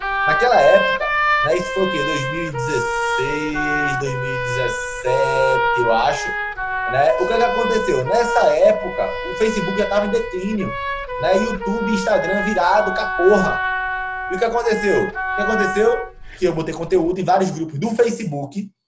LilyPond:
\new Staff \with { instrumentName = "oboe" } { \time 4/4 \tempo 4 = 119 g'4 c''4 d''4 c''4~ | c''4 ais'2 fis'4 | b'2 ais'2 | gis'4 fis'4 b'2 |
ais'4 b'2.~ | b'4 cis''4 b'4 ais'4 | gis'4 fis'2.~ | fis'4 gis'4 fis'2 | }